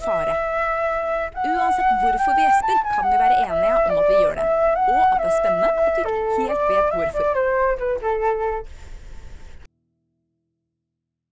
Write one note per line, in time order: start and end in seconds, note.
0.00 1.29 E5
1.34 2.18 F#5
2.18 2.61 G5
2.61 2.83 A5
2.83 3.02 G#5
3.02 3.45 F#5
3.48 3.89 E5
3.89 4.32 D5
4.35 4.75 E5
4.75 5.18 F#5
5.18 6.04 E5
6.04 6.47 A4
6.47 6.90 D5
6.90 7.12 E5
7.13 7.34 D5
7.34 7.77 C5
7.77 7.99 B4
8.01 8.66 A4